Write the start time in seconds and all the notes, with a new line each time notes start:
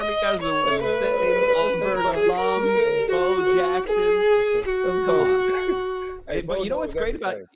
0.00 D#5
0.40 C#5
0.80 B4
1.94 A#4
2.14 G#4
2.37 A#4
3.08 F#4
3.87 G#4
4.65 F#4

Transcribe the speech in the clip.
I mean, guys are the same uh, Auburn alum, Bo Jackson. Come Bo. on! hey, but you know what's great about